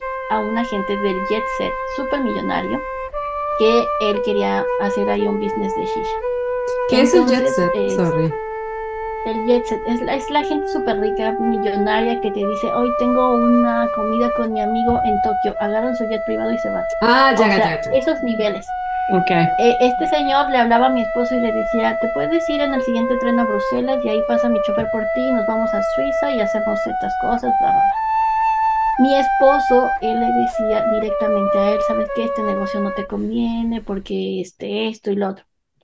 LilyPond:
\new Staff \with { instrumentName = "flute" } { \time 4/4 \tempo 4 = 58 c''2. d''4 | b'4 a'4 b'4 c''8 b'8 | a'2 g'2 | d''2 fis''4 e''4~ |
e''2 fis''2 | e''2 c''4 d''4 | e''2 fis''8 g''8 a''4 | g''4 fis''8 e''8 d''4 cis''4 | }